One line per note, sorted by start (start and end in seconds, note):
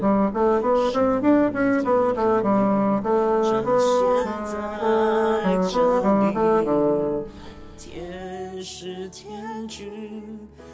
0.00 0.30 G3
0.33 0.61 A3
0.61 0.91 B3
0.93 1.21 C4
1.21 1.51 D4
1.53 1.83 C#4
1.84 2.14 B3
2.15 2.42 A3
2.42 3.02 G3
3.02 3.62 A3
3.63 4.23 B3
4.23 4.79 G#3
4.79 5.39 A3
5.43 5.71 F#3
5.71 6.01 B3
6.02 6.32 G3
6.33 6.63 A3
6.63 7.23 D3